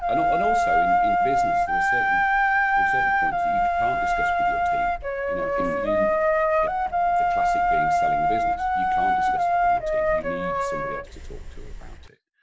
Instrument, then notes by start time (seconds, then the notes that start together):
flute
0.00 F5
1.66 G5
3.31 F5
5.02 C#5
5.84 D#5
6.67 F#5
6.91 F5
8.56 F#5
9.37 F5
9.80 D#5
10.22 C#5